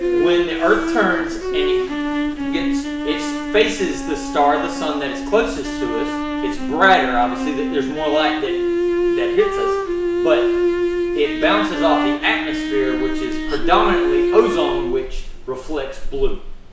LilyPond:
\new Staff \with { instrumentName = "viola" } { \time 4/4 \tempo 4 = 128 f'4 e'2 fis'4 | d'4 cis'4 d'2 | cis'1 | d'2 c'2~ |
c'4 dis'4 f'2 | g'4 f'2. | dis'4 d'4 dis'2~ | dis'4 f'2. | }